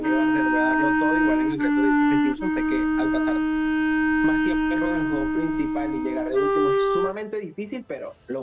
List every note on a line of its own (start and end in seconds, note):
0.00 1.56 D#4
1.56 2.35 D4
2.38 6.32 D#4
6.32 7.11 G4